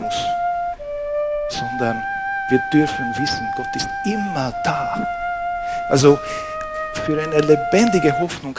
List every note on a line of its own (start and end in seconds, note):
0.00 0.75 F5
0.78 1.51 D5
1.51 4.50 G5
4.50 6.00 F5
6.00 7.48 D#5
7.48 8.23 F5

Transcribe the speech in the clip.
muss, sondern wir dürfen wissen, Gott ist immer da. Also für eine lebendige Hoffnung